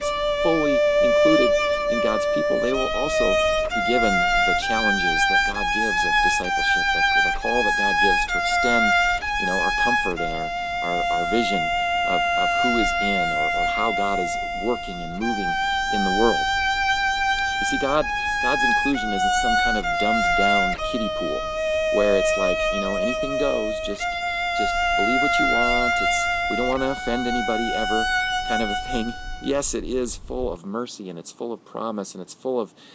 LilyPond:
\new Staff \with { instrumentName = "violin" } { \time 4/4 \tempo 4 = 65 d''2. dis''4 | f''4 g''4 gis''4 g''4 | gis''4 f''4 gis''4 f''4~ | f''1~ |
f''8 g''2. gis''8~ | gis''8 fis''4 f''4 dis''4.~ | dis''2 f''2~ | f''4 fis''2. | }